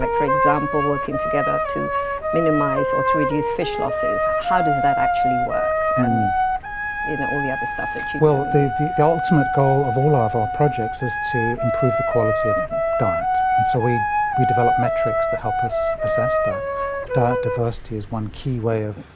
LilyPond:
\new Staff \with { instrumentName = "flute" } { \time 4/4 \tempo 4 = 109 ais'8 c''8 cis''4 dis''4 cis''4 | dis''4 c''4 ais'8 gis'8 dis''4 | f''2 dis''4 fis''4 | gis''2. fis''4~ |
fis''1 | gis''4 e''4 dis''4 e''4 | fis''4 gis''4 fis''4 e''4 | fis''8 e''8 dis''4 cis''4 b'4 | }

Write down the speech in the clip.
Like, for example, working together to minimize or to reduce fish losses. How does that actually work? And you know all the other stuff that you Well, do. the, the, the ultimate goal of all of our projects is to improve the quality of diet. And so we, we develop metrics that help us assess that. Diet diversity is one key way of,